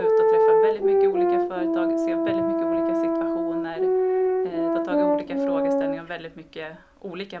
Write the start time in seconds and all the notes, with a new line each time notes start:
0.00 A4
0.80 G4
1.13 F4
1.55 E4
3.75 F#4
4.51 E4
4.89 D4
5.27 C#4